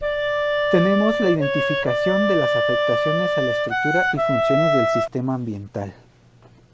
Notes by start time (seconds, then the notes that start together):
0.01 D5
1.39 C#5
1.85 D5
3.69 F#5
4.16 E5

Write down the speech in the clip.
Tenemos la identificación de las afectaciones a la estructura y funciones del sistema ambiental.